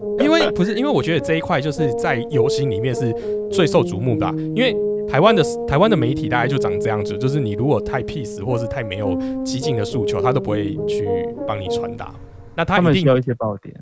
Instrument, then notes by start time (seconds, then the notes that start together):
tuba
0.00 G#3
1.17 C#4
1.76 A#3
2.31 A3
2.92 A#3
3.21 G#3
3.50 G3
3.75 F3
4.08 D#3
4.66 G#3
5.23 A#3
5.83 D#3
6.41 G#3
8.47 C#4
9.02 C4
9.61 A#3
9.91 G#3
10.18 G3
10.46 D#3
10.77 G#3
11.05 A#3
11.37 C#4
11.65 A#3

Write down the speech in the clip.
因为不是因为我觉得这一块就是在游行里面是最受瞩目的。因为台湾的台湾的媒体大概就长这样子，就是你如果太 peace 或是太没有激进的诉求，他都不会去帮你传达。那他一定有一些爆点。